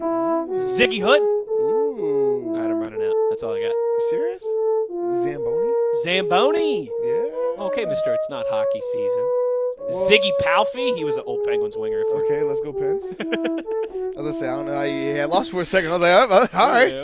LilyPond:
\new Staff \with { instrumentName = "horn" } { \time 4/4 \tempo 4 = 123 e'4 fis'4 gis'4 a'4 | gis'4 e'4 a'4 ais'4~ | ais'4 a'4 f'4 ais'4~ | ais'8 gis'4. ais'4 b'8 cis''8 |
dis''4 cis''4 b'2 | cis''2 b'8 a'8 gis'4 | a'2 g'8. fis'16 e'4 | a'8 fis'8 e'2. | }